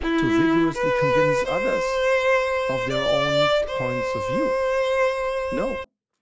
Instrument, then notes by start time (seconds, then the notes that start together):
violin
0.03 E4
0.74 B4
1.45 C5
2.90 D5
3.67 C5